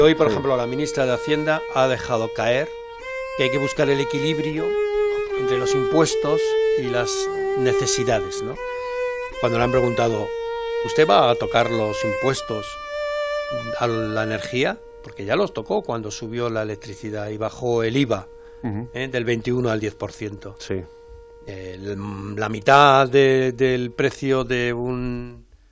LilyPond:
\new Staff \with { instrumentName = "violin" } { \time 4/4 \tempo 4 = 79 ais'1 | c''4 ais'4 gis'4 g'4 | a'4 g'2~ g'16 b'8.~ | b'16 c''4 ais'2 c''8.~ |
c''16 d''2. ais'8.~ | ais'1~ | ais'1~ | ais'1 | }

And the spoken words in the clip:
hoy, por ejemplo, la ministra de Hacienda ha dejado caer que hay que buscar el equilibrio entre los impuestos y las necesidades, ¿no? Cuando le han preguntado, ¿usted va a tocar los impuestos a la energía? Porque ya los tocó cuando subió la electricidad y bajó el IVA ¿eh? del 21 al 10%. Sí la mitad del precio de un